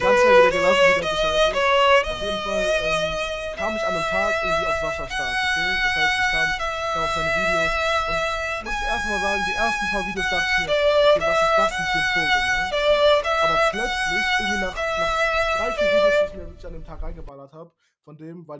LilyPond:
\new Staff \with { instrumentName = "violin" } { \time 4/4 \tempo 4 = 118 b'4 cis''4 dis''4 cis''4 | dis''2. e''4~ | e''2 fis''2~ | fis''4 e''2.~ |
e''4 gis''2. | fis''4 d''4 e''4 fis''4~ | fis''4 d''4 e''4 fis''4~ | fis''4 e''2 d''4 | }